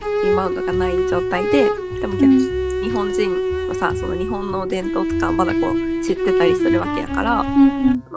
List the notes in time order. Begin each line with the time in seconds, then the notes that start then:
0.01 G#4
0.45 F#4
1.34 G#4
1.77 F#4
4.81 E4
6.16 F#4
6.59 E4
6.83 D4
7.07 C#4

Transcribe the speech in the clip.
インバウンドがない状態ででも逆にうん。日本人のさその日本の伝統とかまだこう知ってたりするわけやからうんうん。